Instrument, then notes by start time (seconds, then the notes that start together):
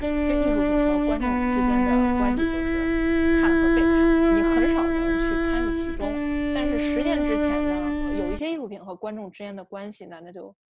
viola
0.00 D4
1.19 B3
2.37 E4
6.00 D4